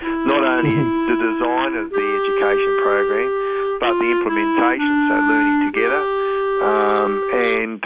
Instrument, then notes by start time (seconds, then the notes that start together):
clarinet
0.02 E4
1.90 G4
3.82 F4
4.26 E4
4.76 D4
5.72 G4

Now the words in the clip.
Not only the design of the education program, but the implementation. So learning together um, and